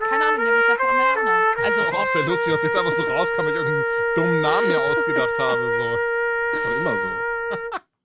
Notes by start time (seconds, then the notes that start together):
0.00 A4
0.38 A#4
0.78 C5
1.15 A4
1.55 A#4
1.91 C5
2.28 A#4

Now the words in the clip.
Keine Ahnung, die hat mich einfach immer Erna. Also Oh, auch sehr lustig, dass jetzt einfach so rauskam, weil ich irgendeinen dummen Namen mir ausgedacht habe, so. Ist doch immer so.